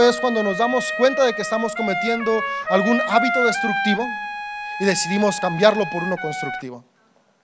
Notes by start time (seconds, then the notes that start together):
0.00 D#5
1.75 F5
2.19 C#5
2.65 D#5
3.10 F5
3.54 G5
3.99 G#5
6.16 F#5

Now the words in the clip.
es cuando nos damos cuenta de que estamos cometiendo algún hábito destructivo y decidimos cambiarlo por uno constructivo.